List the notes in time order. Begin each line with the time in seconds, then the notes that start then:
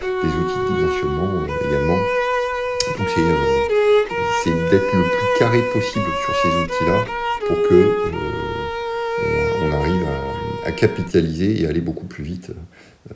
0.01 F#4
1.48 B4
2.97 A#4
3.69 G#4
4.09 A#4
4.44 B4
5.93 C#5
6.68 B4
7.07 A#4
7.40 G#4
8.12 A#4